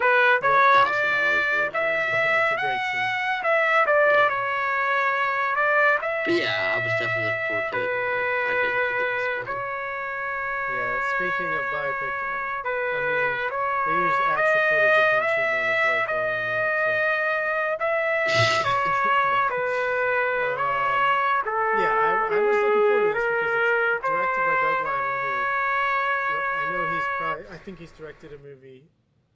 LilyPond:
\new Staff \with { instrumentName = "trumpet" } { \time 4/4 \tempo 4 = 70 b'8 cis''8 d''4 e''4 fis''4 | e''8 d''8 cis''4. d''8 e''4~ | e''4 b'2 cis''4~ | cis''2~ cis''8. b'4 cis''16~ |
cis''8. dis''4 e''4 dis''4~ dis''16~ | dis''8. e''4 cis''4 b'4~ b'16 | cis''4 a'4 gis'4 ais'4 | c''4 cis''2. | }